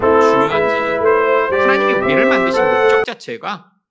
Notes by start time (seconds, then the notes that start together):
0.00 A3 C4 E4 A4
0.50 G#3 E4 B4 E5
1.00 A3 C5
1.25 C5
1.50 G3 G4 D5
1.76 B4
2.01 C4 C5 E5
2.53 B3 A4 F#5
2.80 A3